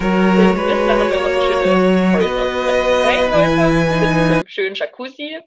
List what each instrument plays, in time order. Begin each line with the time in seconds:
0.00 cello F#3, viola F#4, violin A#4 C#5
0.55 cello G#3, violin B4
1.09 cello A#3, violin C#5
1.64 cello F#3
2.19 cello B3, violin B4 D#5
3.32 cello E3, viola E4, violin G#5
3.89 viola D#4